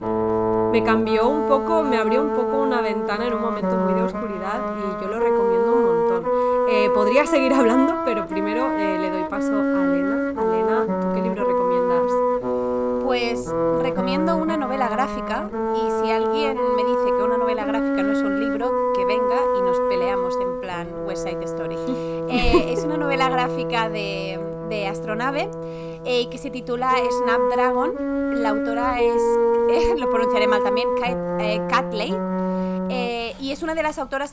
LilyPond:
\new Staff \with { instrumentName = "bassoon" } { \time 4/4 \tempo 4 = 58 a,4 a2 gis8 fis8 | gis4 ais4 b4 e'4 | dis'4 cis'4 a8 fis8 b4 | b,4 e8 fis8 gis4 a4 |
b4 cis'4 b2 | e1~ | e2 b4 cis'4 | ais4 b4 f4 fis4 | }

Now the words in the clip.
me cambió un poco, me abrió un poco una ventana en un momento muy de oscuridad y yo lo recomiendo un montón. Eh, podría seguir hablando, pero primero eh, le doy paso a Elena. Elena, ¿tú qué libro recomiendas? Pues recomiendo una novela gráfica y si alguien me dice que una novela gráfica no es un libro, que venga y nos peleamos en plan West Side Story. Eh, es una novela gráfica de, astronave eh, que se titula Snapdragon. La autora es, eh, lo pronunciaré mal también, Kat, Kat eh, y es una de las autoras